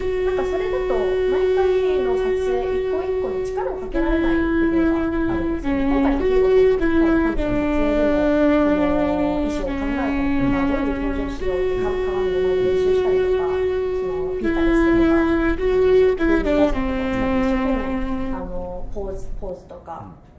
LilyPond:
\new Staff \with { instrumentName = "viola" } { \time 4/4 \tempo 4 = 104 fis'1~ | fis'2~ fis'8. e'4~ e'16~ | e'4.~ e'16 cis'4 fis'4 e'16~ | e'8. d'2.~ d'16~ |
d'8. cis'2. fis'16~ | fis'1~ | fis'4 e'2 fis'4 | e'8 d'8 c'2. | }